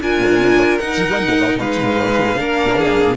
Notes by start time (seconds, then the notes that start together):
0.00 D4 F4 A#4 G#5
0.78 D#4 F#5
1.59 G#3 B4 F5
2.36 A#3 D4 A#4
2.78 G#4